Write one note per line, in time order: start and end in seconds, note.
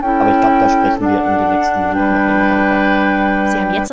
0.00 0.97 C#4
0.00 0.97 E4
0.00 1.95 A4
0.00 0.98 G5
0.97 3.88 D4
0.97 1.96 D4
0.97 1.93 F#5
1.93 3.88 G3
1.93 3.88 B4
1.93 3.87 G5